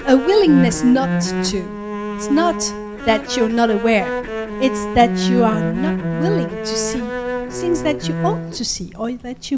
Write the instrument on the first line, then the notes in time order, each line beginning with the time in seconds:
cello
0.00 A#3
0.46 F3
0.72 D#3
1.01 F3
1.24 F#3
1.48 G#3
2.99 C#4
3.25 B3
3.50 A#3
3.98 B3
4.26 A3
4.48 G#3
5.00 F#3
5.51 E3
5.74 F#3
6.01 E3
6.49 A3
6.99 B3
7.48 B2
8.02 E3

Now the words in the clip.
a willingness not to. It's not that you're not aware. It's that you are not willing to see things that you ought to see or that you